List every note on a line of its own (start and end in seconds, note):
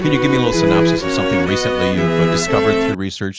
0.00 0.51 B2
0.00 0.51 D#4
0.00 0.49 F#4
0.00 1.00 B4
0.51 0.99 E3
0.51 1.01 E4
0.51 0.99 G#4
0.99 1.48 A#3
0.99 1.47 C#4
0.99 1.95 F#4
0.99 1.46 C#5
1.46 2.44 B3
1.46 1.95 B3
1.46 1.95 D#5
1.95 2.43 E3
1.95 2.43 G#4
1.95 2.94 E5
2.44 2.93 A3
2.44 2.93 C4
2.44 2.95 A4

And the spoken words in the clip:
Can you give me a little synopsis of something recently you've uh, discovered through research